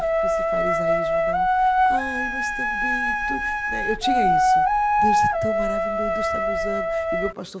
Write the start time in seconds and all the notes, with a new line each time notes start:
0.00 E5
1.32 F#5
1.97 G#5
4.01 F#5
4.66 G#5
5.32 E5